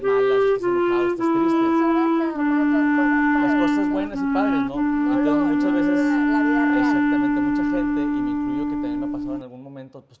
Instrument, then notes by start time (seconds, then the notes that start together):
clarinet
0.00 G4
0.59 F4
1.16 E4
2.33 D4
4.11 C#4
4.73 D4